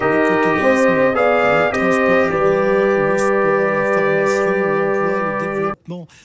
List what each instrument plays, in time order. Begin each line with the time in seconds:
0.00 tuba D#4, trombone G4, horn A#4, trumpet D#5
0.59 tuba C4, horn C5
1.13 tuba B3, trombone G#4, horn D5, trumpet F5
1.70 tuba C4, trombone G4, horn C5, trumpet D#5
2.30 tuba G3, horn B4, trumpet D5